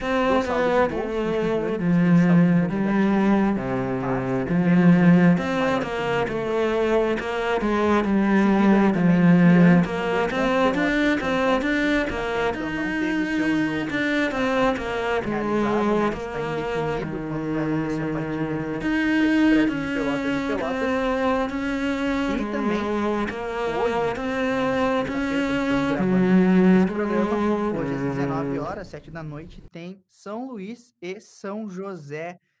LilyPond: \new Staff \with { instrumentName = "cello" } { \time 4/4 \tempo 4 = 67 c'8 b8 a4 f4 g4 | c4 f4 c'8 ais8 a4 | ais8 gis8 g4 f4 ais8 c'8 | d'8 c'8 d'8 ais8 dis'4. d'8 |
c'8 ais8 gis4 ais4 dis4~ | dis4 dis'4 cis'4 c'4 | cis'4 gis4 ais4 c'4 | cis'4 fis4 gis4 cis4 | }